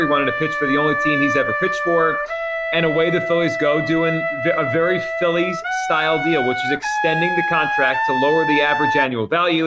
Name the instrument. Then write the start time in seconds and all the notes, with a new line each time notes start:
trumpet
0.00 D5
2.28 E5
5.63 F#5
6.82 G#5
7.92 A5